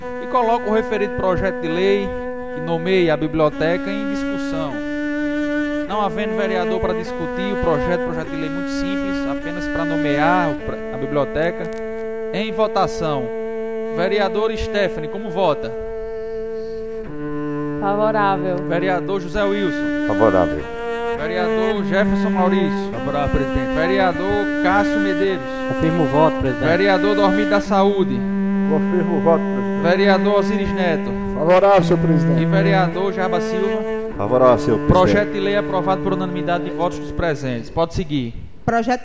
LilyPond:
\new Staff \with { instrumentName = "cello" } { \time 4/4 \tempo 4 = 51 b2. cis'4 | d'4 a4 b4 cis'4 | d'4 a2.~ | a2~ a8 d4.~ |
d8 d'4 ais8 a8 g4 c'8~ | c'8 d'4 c'4 d'4 g8~ | g2. e4 | a4 d2. | }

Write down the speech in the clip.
e coloca o referido projeto de lei que nomeia a biblioteca em discussão. Não havendo vereador para discutir o projeto, projeto de lei muito simples, apenas para nomear a biblioteca. Em votação, vereador Stephanie, como vota? Favorável. Vereador José Wilson. Favorável. Vereador Jefferson Maurício. Favorável, presidente. Vereador Cássio Medeiros. Confirmo o voto, presidente. Vereador Dormir da Saúde. Confirmo o voto, presidente. Vereador Osiris Neto. Favorável, senhor E presidente. vereador Jaba Silva. Favorável, senhor presidente. Projeto de lei aprovado por unanimidade de votos dos presentes. Pode seguir. Projeto